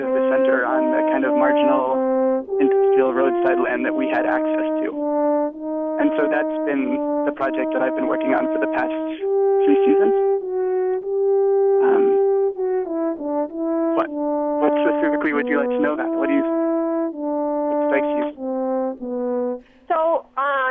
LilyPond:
\new Staff \with { instrumentName = "horn" } { \time 4/4 \tempo 4 = 98 c'4 dis'4 d'4 c'4 | g'4 f'4 dis'2 | d'4 dis'2 d'4 | dis'2. g'4~ |
g'4 fis'4 g'2~ | g'8 fis'8 e'8 d'8 e'4 d'4~ | d'4 b4 e'2 | d'2 c'4 b4 | }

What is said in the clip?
of the center on the kind of marginal industrial roadside land that we had access to. And so that's been the project that I've been working on for the past three seasons. Um, what what specifically would you like to know about? What do you what strikes you? So, uh,